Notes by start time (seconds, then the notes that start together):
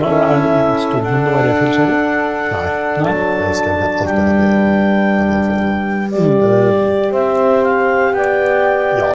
0.00 C#4 E4 A4 E5
1.02 D4 F#5
3.05 F#3 A5
4.05 G3 B4 G5
6.11 G4 D5
7.10 C4 C5 E5
7.63 F5
8.13 B3 D5 G5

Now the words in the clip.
noe er- om det var refill sherry? Nei. Nei. Jeg skrev ned alt jeg hadde om- av info om. Mm. Uh, ja,